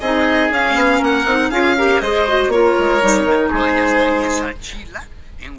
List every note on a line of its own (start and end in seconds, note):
0.00 0.50 C4
0.00 0.51 D#4
0.00 0.97 G#4
0.00 0.50 D#5
0.50 0.74 C#4
0.50 1.26 C#4
0.50 1.03 F5
0.74 0.99 B3
0.97 1.25 A#3
0.97 1.48 A#4
0.97 1.50 F#5
1.25 1.50 C4
1.25 1.51 D#4
1.50 2.01 C#4
1.50 1.77 F4
1.50 1.75 G#4
1.50 2.00 F5
1.77 2.02 G4
1.77 2.02 A#4
2.00 2.47 G#3
2.00 2.27 G#4
2.00 2.52 C5
2.00 2.50 D#5
2.27 2.52 F#4
2.47 2.72 A#3
2.47 3.01 F4
2.47 3.51 C#5
2.54 3.49 A#4
2.78 3.02 G#3
3.01 3.24 G3
3.01 4.52 D#4
3.24 3.49 D#3
3.49 4.53 G#3
3.49 4.50 G#4
3.55 4.56 C5